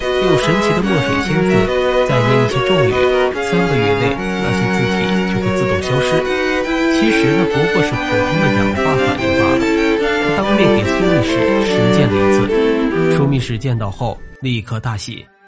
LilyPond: <<
  \new Staff \with { instrumentName = "violin" } { \time 4/4 \tempo 4 = 144 dis''4 e''4 fis''4. e''8 | dis''4 e''4 cis''4 dis''4 | f''2 fis''2~ | fis''4 cis''4 dis''4 fis''4 |
g''2 fis''4 g''4~ | g''4 e''8 f''8 g''4 a''8 g''8 | f''4 d''4 e''8 d''8 c''4 | d''4 b'4 a'4 g'4 | }
  \new Staff \with { instrumentName = "violin" } { \time 4/4 b'2 cis''4 ais'4 | b'2 cis''4 b'8 ais'8 | gis'2 ais'2~ | ais'2 b'2~ |
b'4 a'2 b'4~ | b'4 g'4 c''4 a'4~ | a'4 b'8 a'8 g'4 a'4~ | a'4 g'4 e'2 | }
  \new Staff \with { instrumentName = "viola" } { \time 4/4 fis'4 gis'4 cis'4 fis'4~ | fis'4 gis'4 fis'2 | cis'1~ | cis'4 fis'2. |
e'2 d'2~ | d'4 c'8 d'8 e'2 | d'4 g'8 f'8 e'2 | d'2 c'4 b4 | }
  \new Staff \with { instrumentName = "cello" } { \time 4/4 b8 ais8 gis4 ais8 gis8 fis4 | b4 gis4 ais4 b4 | cis'4 cis4 fis2~ | fis2 b4 dis'4 |
e'4 cis'4 d'4 b4 | g4 c'4 c4 cis'4 | d'8 d8 g4 c'8 b8 a8 g8 | fis4 g4 a4 e4 | }
>>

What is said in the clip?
用神奇的墨水签字。再念一些咒语，三个月内那些字体就会自动消失。其实那不过是普通的氧化反应罢了。他当面给苏密使实践了一次，苏密使见到后立刻大喜，